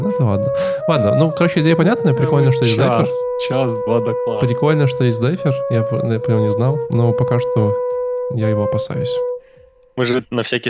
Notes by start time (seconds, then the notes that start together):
0.00 B4
0.28 C#5
0.79 D#5
1.29 C#5
1.55 B4
1.80 A#4
2.82 B4
5.35 C#5
6.12 B4
6.64 A#4
6.89 B4
8.39 C5
8.91 B4